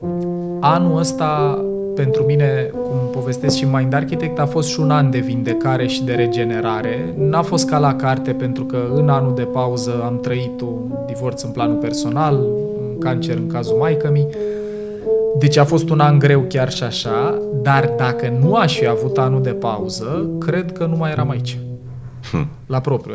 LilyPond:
\new Staff \with { instrumentName = "tuba" } { \time 4/4 \tempo 4 = 88 f4 c'4 g4 a4 | b4 c'4 b4 c'4 | e'8 c'8 f'4 b8 g8 c'4~ | c'4 b2. |
cis'4 d'4 gis4 e4 | a4 gis4 a4 e4 | fis4 gis4 ais4 b8 a8 | g4 fis8 e8 fis4 b,4 | }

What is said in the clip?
Anul ăsta, pentru mine, cum povestesc și Mind Architect, a fost și un an de vindecare și de regenerare. N-a fost ca la carte, pentru că în anul de pauză am trăit un divorț în planul personal, un cancer în cazul maicămii. Deci a fost un an greu chiar și așa, dar dacă nu aș fi avut anul de pauză, cred că nu mai eram aici. Hm. La propriu.